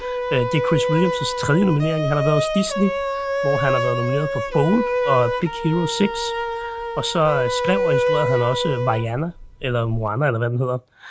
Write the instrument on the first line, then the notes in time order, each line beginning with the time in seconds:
violin
0.00 B4
1.79 D#5
2.69 C#5
4.51 B4
5.45 A#4
7.24 B4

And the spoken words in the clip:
Øh, det er Chris Williams' tredje nominering. Han har været hos Disney, hvor han har været nomineret for Bold og Big Hero 6. Og så øh, skrev og instruerede han også øh, Vajana, eller Moana, eller hvad den hedder.